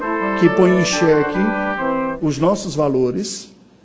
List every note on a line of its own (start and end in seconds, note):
0.00 0.20 A3
0.00 0.45 E4
0.00 0.89 A4
0.00 0.44 C5
0.20 0.42 G3
0.44 0.66 F#3
0.44 0.88 A3
0.44 1.09 D5
0.66 0.88 E3
0.88 1.33 D3
0.88 1.76 D4
0.88 1.10 G4
1.10 1.32 F#4
1.10 1.33 C5
1.32 1.77 G3
1.32 2.20 G4
1.32 1.77 B4
1.76 2.21 E3
1.76 2.20 C4
1.76 2.21 C5